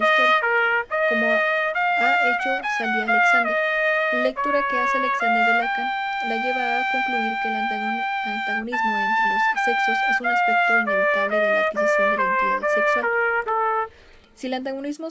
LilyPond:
\new Staff \with { instrumentName = "trumpet" } { \time 4/4 \tempo 4 = 138 dis''4 ais'4 dis''2 | f''4. fis''8 gis''8 fis''8 f''4 | dis''2 cis''2 | f''4 g''2.~ |
g''1 | a''2 g''4. f''8~ | f''4 d''4 dis''4 d''4 | c''4 d''4 ais'4 a'4 | }